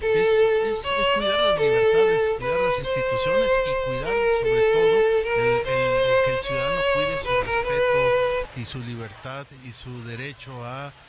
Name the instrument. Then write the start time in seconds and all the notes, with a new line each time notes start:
violin
0.01 A4
0.83 C#5
1.21 D5
1.57 A4
2.40 B4
2.83 C5
4.03 A#4
4.43 A4
5.23 A#4
5.64 C5
6.43 C#5
7.24 B4
7.46 A#4
7.63 B4